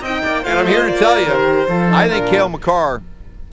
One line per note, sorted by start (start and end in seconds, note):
0.00 0.21 C4
0.00 0.43 D#4
0.00 0.21 D#5
0.00 0.44 G5
0.23 0.45 A#3
0.23 0.42 D5
0.42 0.83 A3
0.42 1.26 F4
0.42 1.04 C5
0.42 0.65 F5
0.65 0.86 D#5
0.83 1.24 A#3
0.83 1.27 D5
1.05 1.67 A#4
1.25 1.67 D#3
1.25 1.68 G4
1.25 2.06 C5
1.68 2.10 F3
1.68 1.88 F4
1.68 2.08 A4
1.88 2.09 D#4
2.06 2.52 A#2
2.06 2.51 D4
2.06 2.50 F4
2.06 2.48 A#4